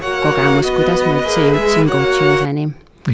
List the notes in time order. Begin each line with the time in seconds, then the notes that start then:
0.00 A#3 F#4 C#5 F#5
0.62 B3 B4 D#5
1.23 A#3 G#4
1.53 G#3 E5
1.84 A#3 F#4 C#5 F#5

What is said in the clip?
kogemus, kuidas ma üldse jõudsin coach imiseni mm.